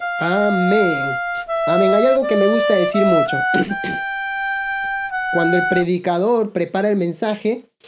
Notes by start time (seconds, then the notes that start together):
0.00 F5
1.46 E5
2.20 D5
2.93 E5
3.27 F#5
3.68 G5
5.11 F#5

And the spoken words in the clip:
Amén. Amén. Hay algo que me gusta decir mucho. Cuando el predicador prepara el mensaje,